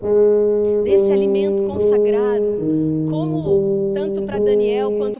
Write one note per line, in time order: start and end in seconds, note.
0.02 0.86 G#3
0.86 1.72 G3
1.73 2.58 G#3
2.58 3.43 D#3
3.44 4.30 G3
4.32 5.14 G#3